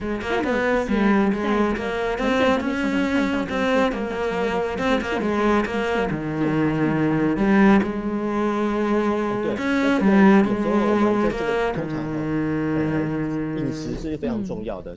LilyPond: \new Staff \with { instrumentName = "cello" } { \time 4/4 \tempo 4 = 138 gis8 ais8 b4 g4 gis4 | ais4 c'4 cis'2 | c'4 ais2 c'8 ais8 | gis4 ais4 dis2~ |
dis4 g4 gis2~ | gis2 cis'4 g4 | gis2 ais4 dis4~ | dis1 | }